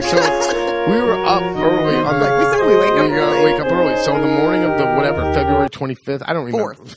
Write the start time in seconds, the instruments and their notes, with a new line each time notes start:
0.00 tuba C#4, horn F4, flute G#4, clarinet C#5
0.51 tuba A#3, flute A#4
1.02 tuba F#3, horn F#4
1.28 tuba F3
1.54 tuba D#3, clarinet D#5
1.83 flute C5
2.06 tuba C#3, horn G#4, flute C#5, clarinet F5
2.57 tuba G#3, flute C5, clarinet D#5
2.86 horn F#4
3.08 tuba A#3, horn F4, flute A#4, clarinet C#5
3.61 tuba C4, horn D#4, flute G#4, clarinet C5
3.87 tuba C#4
4.13 tuba D#4, clarinet A#4
4.65 tuba D#3, flute G4
5.03 flute F4
5.15 tuba D#2, flute G4
5.44 horn C#4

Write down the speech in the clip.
So we were up early on the like we said, we wake up early. Wake up early. So the morning of the whatever February twenty fifth, I don't remember Fourth.